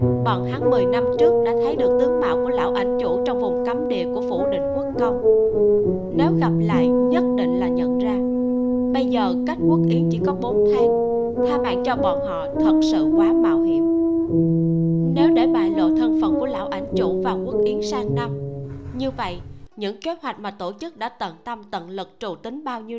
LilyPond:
\new Staff \with { instrumentName = "tuba" } { \time 4/4 \tempo 4 = 103 b,4 b4 ais4 b4~ | b2.~ b8 cis'8~ | cis'8 b8 a8 gis8 fis8 e4 b8~ | b1~ |
b8 e4 fis8 gis8 ais4 b8~ | b8 cis'4 dis'4 e'4.~ | e'8 e4. e'4 dis'4 | cis'4 fis4 gis4 cis4 | }